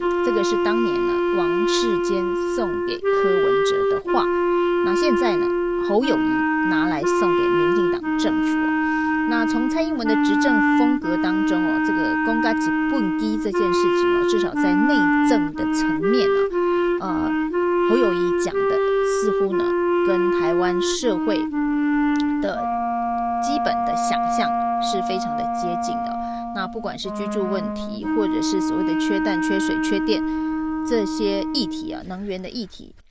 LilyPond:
\new Staff \with { instrumentName = "clarinet" } { \time 4/4 \tempo 4 = 60 f'2. g'4 | f'2 dis'4 f'4 | dis'2 d'4 dis'4~ | dis'4. f'4 d'4 dis'8 |
g'8 f'8 dis'8 f'4 g'4 f'8~ | f'4 dis'8 d'4 ais4.~ | ais2. gis4 | dis'1 | }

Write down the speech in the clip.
这个是当年呢王世坚送给柯文哲的话，那现在呢侯友宜拿来送给民进党政府哦。那从蔡英文的执政风格当中哦，这个公家机本机这件事情哦，至少在内政的层面呢，呃，侯友宜讲的似乎呢跟台湾社会的基本的想象是非常的接近的。那不管是居住问题，或者是所谓的缺蛋、缺水、缺电这些议题啊，能源的议题，